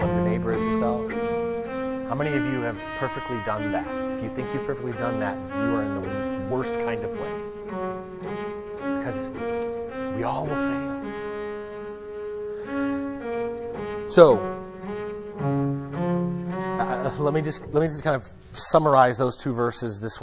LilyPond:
\new Staff \with { instrumentName = "double bass" } { \time 4/4 \tempo 4 = 109 f4 a4 ais4 c'4 | d'4 dis'4. d'8 c'4 | gis4 c'4 cis'4 c'4 | ais4 gis4 fis4 gis4 |
cis'8 c'8 ais4 c'4 cis'4 | gis2. cis'4 | ais4 gis4 fis4 gis4 | cis4 f4 fis2 | }